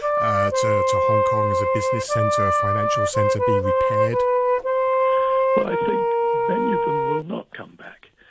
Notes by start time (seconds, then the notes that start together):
0.00 D5
0.51 C5
2.07 D5
3.12 C5
3.36 B4
3.61 C5
4.10 B4
4.63 C5
5.67 A#4